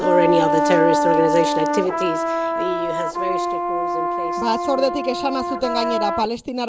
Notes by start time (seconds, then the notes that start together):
0.00 D4
1.89 E4
3.14 F4
5.62 E4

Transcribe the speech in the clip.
or any other terrorist organization activities. The EU has very strict rules in place. Batzordetik esan azuten gainera Palestina